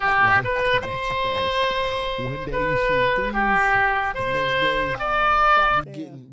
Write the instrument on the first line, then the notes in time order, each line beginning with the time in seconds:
oboe
0.00 G4
0.44 B4
0.81 C5
2.52 B4
3.33 G4
4.14 C5
4.99 D5